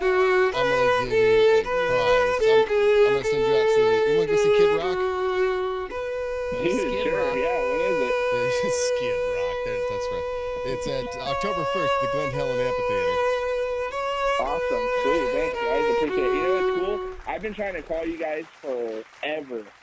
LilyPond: \new Staff \with { instrumentName = "violin" } { \time 4/4 \tempo 4 = 112 fis'4 b'4 a'4 b'4~ | b'8 a'8 gis'4 a'2 | gis'4 fis'2 b'4~ | b'1~ |
b'1~ | b'4 cis''2 b'4~ | b'2 cis''4 b'4~ | b'4 ais'4 fis'2 | }